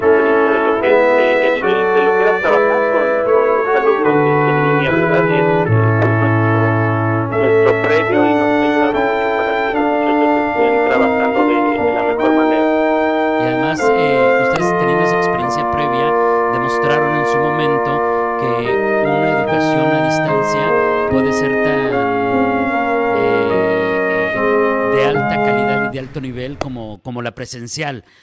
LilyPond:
<<
  \new Staff \with { instrumentName = "trumpet" } { \time 4/4 \tempo 4 = 74 a'4 e''4 d''2 | cis''4 b'2 a'4~ | a'4 e''4 fis''4 g''4 | f''2. g''4~ |
g''4 f''4 dis''4 d''4~ | d''2. dis''8 f''8 | g''4 c''4 dis''4 f''4~ | f''4 dis''2 f''4 | }
  \new Staff \with { instrumentName = "horn" } { \time 4/4 e'2 a'4 b'4~ | b'8 a'4. gis'4 e'4~ | e'4 a'2.~ | a'4 ais'2.~ |
ais'4 c''4 a'4 ais'4~ | ais'1~ | ais'4 gis'2. | ais'2 gis'2 | }
  \new Staff \with { instrumentName = "trombone" } { \time 4/4 cis'4 b4 fis'4 e'4~ | e'8 fis'16 g'16 fis'4 e'8 d'8 cis'4~ | cis'2 d'4 e'4 | d'4. dis'8 f'8 d'8 dis'4~ |
dis'4 c'4 f'2~ | f'2. dis'4~ | dis'2. cis'4~ | cis'2 c'4 gis4 | }
  \new Staff \with { instrumentName = "tuba" } { \time 4/4 a4 gis4 fis4 gis4 | a4 d4 e4 a,4~ | a,4 a4 d'4 cis'4 | d'4 ais8 c'8 d'8 ais8 dis'4~ |
dis'4 a4 f4 ais4~ | ais2. g4 | dis4 gis8 ais8 c'4 cis'8 c'8 | ais8 gis8 fis4 gis4 cis4 | }
>>